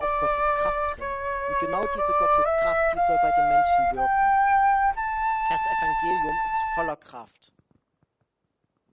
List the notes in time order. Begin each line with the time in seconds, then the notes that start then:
0.00 D5
1.00 C#5
1.97 D5
2.45 E5
2.95 F5
3.95 G5
4.95 A5